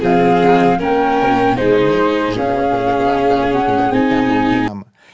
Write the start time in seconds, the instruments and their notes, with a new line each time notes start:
0.00 tuba F3, viola C4, violin G#4, flute F5
0.78 tuba A#3, viola C#4, violin A#4, flute G5
1.56 tuba G#3, viola D#4, violin G#4, flute C5
2.36 tuba C#4, viola C#4, flute F5
3.52 flute F#5
3.90 tuba C4, viola D#4, flute G#5